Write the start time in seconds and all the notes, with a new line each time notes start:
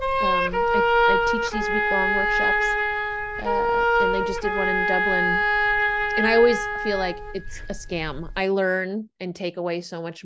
0.00 C5
0.52 A#4
1.51 G#4
3.44 A#4
4.42 G#4